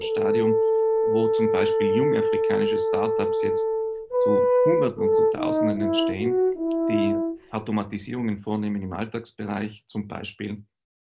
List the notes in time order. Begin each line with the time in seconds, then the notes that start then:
0.00 A4
4.10 B4
4.97 A4
5.34 D#4
5.75 E4
6.18 F#4
6.55 E4